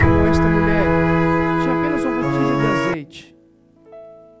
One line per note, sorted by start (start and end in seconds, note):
0.00 2.20 E3
0.00 2.94 E4
0.00 2.58 G#4
0.00 2.21 B4
2.20 2.94 C#3
2.20 2.94 C#5
2.58 2.94 A#4